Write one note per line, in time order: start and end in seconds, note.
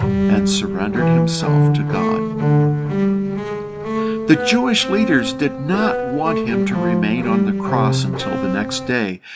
0.00 0.96 G3
0.97 1.43 E3
1.43 1.91 D3
1.93 2.40 A3
2.40 2.88 D3
2.88 3.36 G3
3.36 3.84 G#3
3.84 4.31 A3
4.31 4.77 B3
4.77 5.73 C4
5.77 6.24 B3
6.24 6.48 A3
6.49 6.73 G3
6.73 7.21 F3
7.23 7.67 G3
7.67 8.15 C3
8.19 8.91 C4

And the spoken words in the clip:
and surrendered himself to God. The Jewish leaders did not want him to remain on the cross until the next day,